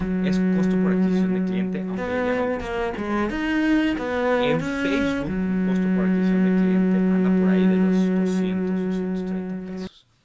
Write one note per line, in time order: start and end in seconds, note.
0.00 1.97 F#3
1.97 2.60 B3
2.60 2.93 A#3
2.97 3.30 G#3
3.30 3.96 D#4
3.97 4.60 B3
4.60 5.26 C#4
5.27 9.87 F#3